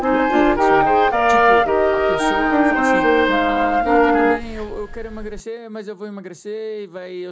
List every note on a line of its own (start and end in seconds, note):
0.00 0.27 C4
0.00 0.29 D#4
0.00 0.55 C5
0.00 0.55 G#5
0.29 0.57 D4
0.29 0.56 F4
0.55 1.11 D#4
0.55 0.84 G4
0.55 0.82 A#4
0.55 1.11 G5
0.85 1.11 G#4
0.85 1.11 C5
1.11 1.64 A#3
1.11 1.64 A#4
1.11 1.66 D5
1.11 1.66 F5
1.64 2.18 D#3
1.64 2.19 G4
1.64 2.74 A#4
1.64 2.18 D#5
2.18 2.46 D#4
2.18 3.83 D#4
2.18 3.27 G5
2.50 2.75 D4
2.74 3.02 C4
2.74 3.83 C5
3.02 3.27 A#3
3.27 3.81 G#3
3.27 4.39 F5
3.83 4.38 A#3
3.83 4.37 D4
3.83 4.12 A#4
4.13 4.40 G#4